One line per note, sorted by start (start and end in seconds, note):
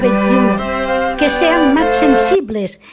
0.00 0.58 G3
0.00 1.75 G4
0.00 0.56 B4
0.00 0.58 D5
0.56 1.17 C4
0.56 1.15 C5
0.56 0.86 E5
0.86 1.15 F5
1.17 1.76 B3
1.17 1.77 D5
1.17 1.75 G5
1.75 2.35 A3
1.75 2.34 A4
1.75 2.35 C5
1.75 2.35 F5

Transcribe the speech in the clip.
XXI, que sean más sensibles